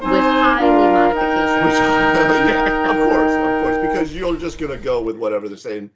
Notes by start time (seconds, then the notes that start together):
0.00 C4 D#4 C5 G#5
0.57 D4 F4 A#4 F5
1.12 D#4 G5
2.95 D#3